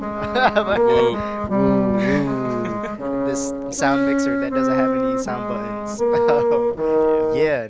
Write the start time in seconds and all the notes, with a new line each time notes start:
0.00 G#3
0.74 A#3
1.11 G#3
1.49 G3
2.24 G#3
2.97 C#3
3.77 C#4
4.49 C4
5.25 G#3
5.97 A#3
6.76 D#3